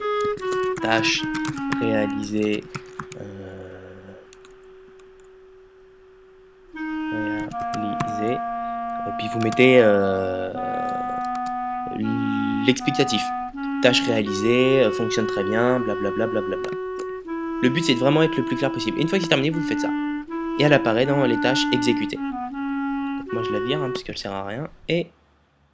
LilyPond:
\new Staff \with { instrumentName = "clarinet" } { \time 4/4 \tempo 4 = 80 gis'8 fis'8 e'8 dis'8 cis'4 fis'4~ | fis'1~ | fis'4 dis'4 ais2~ | ais2 b2 |
cis'4 b4 cis'4 fis'4~ | fis'2. e'4~ | e'2 d'4 e'4 | d'4. cis'16 b16 cis'4 fis'4 | }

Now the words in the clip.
tâche réalisée. Euh, réalisée. puis vous mettez euh, l'explicatif. Tâche réalisée, euh, fonctionne très bien, blablabla. Bla, bla, bla, le but c'est de vraiment être le plus clair possible. Une fois que c'est terminé, vous faites ça. Et elle apparaît dans les tâches exécutées. Donc moi je la vire, hein, puisqu'elle sert à rien. Et